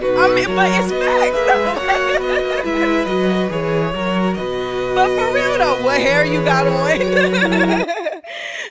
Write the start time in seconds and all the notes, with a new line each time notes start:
0.00 B2 D#4 F#4 B4
0.44 F#3 F#4 A#4 C#5
0.89 B3 B4 D#5
1.31 A#3 G#4 E5
1.53 G#3
1.74 A#3 F#4 C#5 F#5
2.17 B3 B4 D#5
2.40 A#3
2.63 G#3 E4 E5
3.05 F#3 F#4 D#5
3.49 E3 G#4 C#5
3.93 F#3 F#4 A#4
4.34 B2 B4 D#5
6.07 E3 G#4 C#5
6.95 F#3 F#4
7.40 E4 A#4